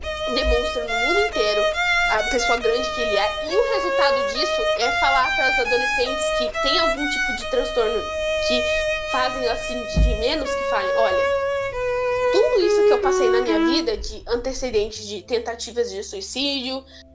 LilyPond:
\new Staff \with { instrumentName = "violin" } { \time 4/4 \tempo 4 = 138 dis''2 f''4 dis''4 | f''4 fis''8 f''8 dis''2 | cis''2 dis''4 f''4 | g''4 gis''4 dis''4 e''4 |
fis''4 dis''2.~ | dis''1 | cis''2. b'4~ | b'4 gis'4 fis'4 e'4 | }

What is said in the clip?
demonstra no mundo inteiro a pessoa grande que ele é. E o resultado disso é falar para os adolescentes que têm algum tipo de transtorno que fazem elas sentir menos que falem, olha, tudo isso que eu passei na minha vida de antecedentes de tentativas de suicídio,